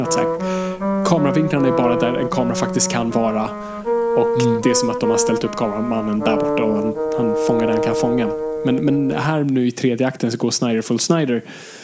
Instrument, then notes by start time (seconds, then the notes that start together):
bassoon
0.02 E3
0.38 F#3
0.79 G3
1.14 F#3
1.53 E3
2.30 F#3
3.09 G#3
3.84 A#3
4.60 B3
5.01 A#3
5.41 G#3
6.18 D3
6.93 D#3